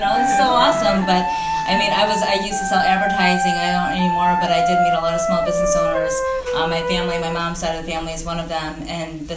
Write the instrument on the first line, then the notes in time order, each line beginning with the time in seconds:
flute
0.00 G5
0.48 E5
1.00 A5
2.49 G5
3.97 A5
4.46 F5
4.95 E5
5.45 D5
5.93 C5
6.44 B4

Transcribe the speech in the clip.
know, it's so awesome. But I mean, I was I used to sell advertising. I don't anymore, but I did meet a lot of small business owners. Um, my family, my mom's side of the family is one of them, and the